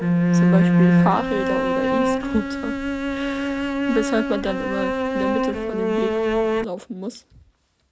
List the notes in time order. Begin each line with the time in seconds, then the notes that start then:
0.00 F3
1.12 C4
2.21 C#4
4.44 C4
5.53 A3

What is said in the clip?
zum Beispiel Fahrräder oder E-Scooter, weshalb man dann immer in der Mitte von dem Weg laufen muss.